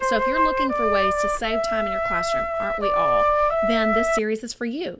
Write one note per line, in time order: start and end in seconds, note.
0.00 0.68 C5
0.68 1.38 D5
1.42 2.81 E5
2.81 3.50 D5
3.50 4.19 E5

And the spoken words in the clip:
So, if you're looking for ways to save time in your classroom, aren't we all? Then this series is for you.